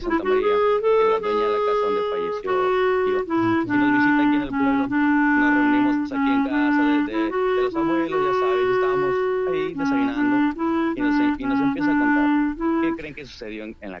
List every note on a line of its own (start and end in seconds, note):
0.02 0.09 F4
0.09 0.19 E4
0.22 0.41 F#4
0.41 0.81 G#4
0.81 1.20 A4
1.20 2.42 G#4
2.44 3.25 F#4
3.26 3.66 E4
3.66 4.47 D4
4.47 4.88 C#4
4.88 6.09 D4
6.09 6.48 C#4
6.48 7.09 D4
7.09 7.29 E4
7.29 7.69 F#4
7.71 8.08 E4
8.08 9.70 F#4
9.74 10.12 C#4
10.12 10.53 D4
10.55 10.95 E4
10.95 11.36 D4
11.39 11.75 C#4
11.75 12.55 D4
12.55 12.96 E4